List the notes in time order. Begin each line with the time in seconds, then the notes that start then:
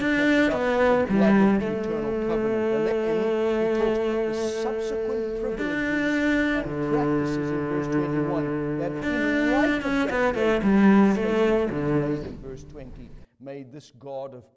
0.00 D4
0.51 B3
1.09 G3
1.60 A3
5.58 D4
6.64 D3
9.02 D4
9.82 C#4
10.10 B3
10.34 A3
10.62 G3
11.15 A3
11.70 D3